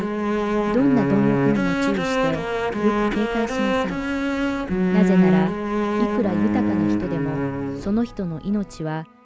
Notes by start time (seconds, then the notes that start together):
0.00 G#3
0.78 C#3
1.55 C#4
1.97 C4
2.34 A#3
2.73 G#3
3.13 A#3
3.49 C4
3.89 C#4
4.69 F#3
5.47 G#3
6.23 G#2
7.03 C#3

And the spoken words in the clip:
どんな貪欲にも注意してよく警戒しなさい。なぜならいくら豊かな人でもその人の命は